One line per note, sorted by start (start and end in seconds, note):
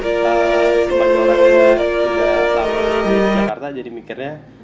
0.00 0.89 A#3
0.00 2.63 F4
0.00 0.87 A#4
0.00 0.90 D5
0.88 1.76 A3
0.88 1.75 C5
0.88 1.77 C5
1.76 2.61 A#3
1.76 3.49 A#4
1.76 2.61 D5
2.61 3.04 A3
2.61 3.49 G4
2.61 3.48 D#5
3.04 3.48 G3